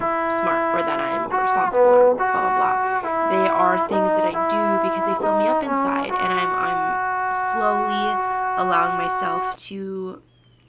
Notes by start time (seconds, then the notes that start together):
0.00 E4
1.31 F#4
1.72 B3
2.18 F#4
3.03 E4
3.91 D#4
4.33 E4
5.22 D#4
5.65 C#4
6.09 F#4